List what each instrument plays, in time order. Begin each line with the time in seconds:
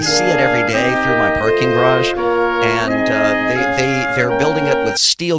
0.00 horn D4, oboe G#4, trumpet F5
0.07 tuba A#3
0.71 tuba C4, horn D#4, oboe G4, trumpet D#5
1.06 tuba A#3
1.43 tuba A3, horn F4, oboe C5
2.16 tuba A#3, oboe A#4, trumpet C#5
2.82 tuba C4, horn D#4, trumpet D#5
2.89 oboe G#4
3.55 horn C#4, tuba C#4, trumpet F5
4.25 tuba A#3, oboe A#4, trumpet G5